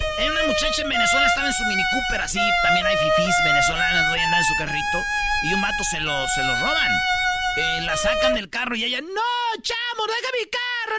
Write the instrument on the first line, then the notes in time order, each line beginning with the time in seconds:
violin
0.00 D#5
0.93 F5
1.37 F#5
2.35 F5
2.81 D#5
3.26 F5
3.74 F#5
4.16 A5
4.66 G#5
6.05 F#5
7.88 D#5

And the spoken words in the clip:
Hay una muchacha en Venezuela estaba en su Mini Cooper así. También hay fifís venezolanas, voy a andar en su carrito. Y un vato se lo, se lo roban. Eh, la sacan del carro y ella, ¡No, chamo, deja mi carro!